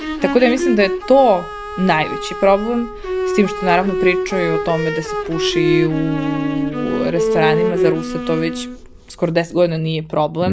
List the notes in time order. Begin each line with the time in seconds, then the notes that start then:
0.00 D#4
0.19 C#4
0.38 D#4
0.58 F4
0.78 F#4
1.01 G#4
3.03 F#4
3.44 G#4
3.86 F#4
4.30 G#4
4.68 A#4
5.05 G#4
5.32 F#4
5.51 F4
5.89 C#4
6.72 B3
7.14 A3
7.73 F#3
7.93 B3